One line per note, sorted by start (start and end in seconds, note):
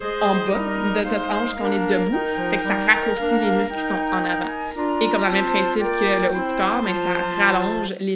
0.00 0.50 G#3
0.00 0.51 G#4
0.00 0.52 C5
0.00 1.02 D#5
0.50 1.03 G3
0.50 1.56 D#4
0.50 1.04 A#4
1.02 1.59 G#3
1.02 1.55 C5
1.02 2.07 F5
1.55 2.11 A#3
1.55 2.09 D4
1.55 5.23 A#4
2.09 2.36 D#3
2.09 3.14 D#4
2.09 3.15 G5
2.36 2.62 F3
2.63 2.89 G3
2.90 3.16 D#3
3.15 3.69 A#3
3.15 3.71 D4
3.15 3.68 F5
3.69 4.74 D#4
3.69 4.46 G5
4.46 4.72 G#5
4.74 5.27 D4
4.74 6.30 F4
4.74 5.24 A#5
5.24 5.80 C4
5.24 5.78 C5
5.24 5.77 A5
5.78 6.34 A#3
5.78 6.30 D5
5.78 6.82 G5
6.30 6.86 C4
6.30 6.83 E4
6.30 7.89 C5
6.82 7.89 F3
6.82 7.88 F4
6.82 7.87 A5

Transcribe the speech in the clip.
en bas de notre hanche quand on est debout. Fait que ça raccourcit les muscles qui sont en avant. Et comme dans le même principe que le haut du corps, mais ça rallonge les